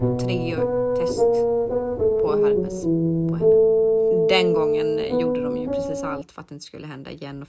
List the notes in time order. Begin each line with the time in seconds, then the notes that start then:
0.00 B2
0.57 B3
1.17 A#3
1.69 B3
1.98 A3
2.27 G#3
2.54 F#3
2.82 E3
3.40 A3
5.09 B3
5.66 C#4